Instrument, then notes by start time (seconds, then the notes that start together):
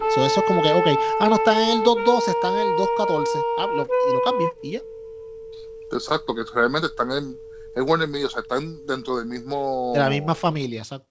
saxophone
0.00 A4
1.93 A#4
3.88 B4
4.52 A4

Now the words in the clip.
eso es como que, ok, ah, no está en el 2.12, está en el 2.14. Ah, y lo cambio y ya. Exacto, que realmente están en el Warner Media, o sea, están dentro del mismo. De la misma familia, exacto.